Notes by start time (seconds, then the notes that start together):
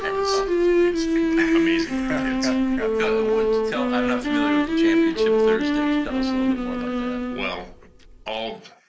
0.00 G4
0.47 F4
0.93 E4
1.87 C4
2.79 A3
3.74 B3
4.24 D4
4.67 E4
5.15 A3
5.59 D4
6.10 C4
6.55 B3